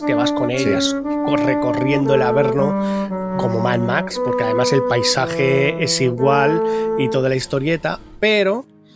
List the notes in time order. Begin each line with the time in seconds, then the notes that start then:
0.00 D4
0.51 C#4
1.03 D4
2.03 A3
2.56 G3
3.08 F#3
4.12 B3
5.15 E3
6.16 A3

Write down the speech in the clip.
que vas con ellas recorriendo el Averno como Mad Max, porque además el paisaje es igual y toda la historieta, pero